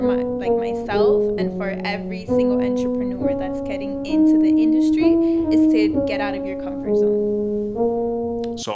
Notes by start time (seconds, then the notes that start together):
0.00 B3
0.44 A#3
0.92 G#3
1.36 F#3
2.28 B3
3.20 C#4
4.08 D#4
5.01 E4
5.43 D#4
5.93 C#4
6.85 G#3
7.75 A#3